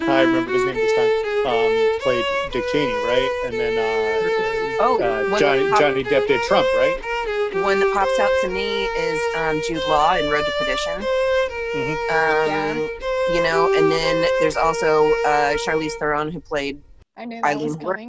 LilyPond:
\new Staff \with { instrumentName = "violin" } { \time 4/4 \tempo 4 = 120 e'4 fis'8 a'4 gis'8 a'4 | cis''4 b'2 a'4~ | a'2 g'2 | gis'8 ais'8 c''4 ais'8 gis'8 g'4 |
c''4 ais'2~ ais'8 c''8 | d''2 c''4 ais'4~ | ais'2 c''4 g'4 | c''4 ais'2. | }